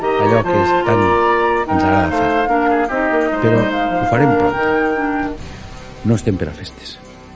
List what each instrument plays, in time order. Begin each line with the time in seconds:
0.00 bassoon D#3, clarinet G4, oboe D#5, flute A#5
0.24 oboe C#5
0.43 bassoon F3, clarinet F4, oboe C5, flute A5
0.83 bassoon A#3, oboe D5, flute A#5
1.66 bassoon D#4, clarinet D#4, oboe A#4, flute G5
2.09 bassoon A3, oboe C5, flute F5
2.46 bassoon A#3, clarinet D4, oboe A#4
2.70 oboe G#4
2.87 bassoon C4, clarinet D#4, oboe G4, flute D#5
3.10 bassoon A#3
3.32 bassoon G#3, oboe C5
3.52 bassoon G3
3.70 bassoon G#3, flute F5
3.89 bassoon F3
4.10 bassoon A#3, clarinet D4, oboe A#4
4.51 bassoon D#3, clarinet D#4, flute G5
4.94 clarinet D4